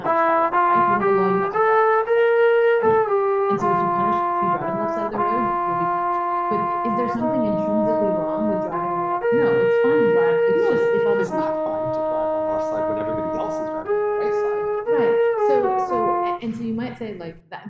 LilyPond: \new Staff \with { instrumentName = "trombone" } { \time 4/4 \tempo 4 = 117 e'4 f'4 g'4 a'4 | ais'4. a'8 g'4 f'4~ | f'4 e'4 f'2~ | f'2 dis'2~ |
dis'4 f'4 ais'2~ | ais'2 dis'2~ | dis'2. gis'4~ | gis'4 ais'4 gis'8 fis'8 f'4 | }